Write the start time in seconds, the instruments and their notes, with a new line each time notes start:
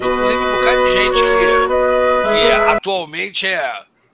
0.00 bassoon B2, clarinet F#4, oboe B4, flute D#5
0.58 bassoon B3
1.11 bassoon A#3, flute C#5, oboe C#5
1.67 bassoon B3, oboe B4, flute D#5
2.23 bassoon G#3, clarinet G#4, flute E5
2.40 bassoon A#3
2.51 bassoon G#3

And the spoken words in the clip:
Inclusive um bocado de gente que, que atualmente é,